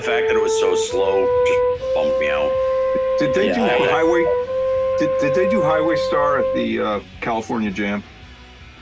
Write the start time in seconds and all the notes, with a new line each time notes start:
0.00 A4
0.88 B4
1.80 C5
3.57 B4
4.46 C5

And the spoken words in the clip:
the fact that it was so slow just bummed me out. Did they Yeah, do I- Highway? Did, did they do Highway Star at the uh, California Jam?